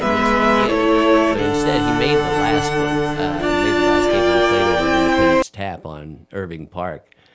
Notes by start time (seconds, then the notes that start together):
0.00 G#3 B3 B4 E5
0.68 A3 E4 A4 C#5
1.38 D3 D4 F#5
3.39 D4 F4 D5 A5
4.09 A#3 G5
4.78 C4 E4
5.12 C5